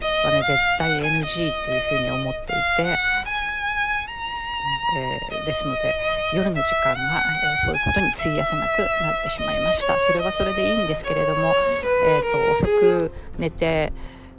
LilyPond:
\new Staff \with { instrumentName = "violin" } { \time 4/4 \tempo 4 = 147 dis''4 f''4 fis''8 gis''8 dis''4~ | dis''2 f''4 fis''4 | gis''2 ais''2~ | ais''4 dis''2. |
e''4 fis''2 gis''4 | e''2. dis''4 | cis''4 dis''2 cis''4~ | cis''4 b'4 ais'4 gis'4 | }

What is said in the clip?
はね絶対 NG っていうふうに思っていて。えー、ですので夜の時間が、えー、そういうことに費やせなくなってしまいましたそれはそれでいいんですけれども、えーと遅く寝て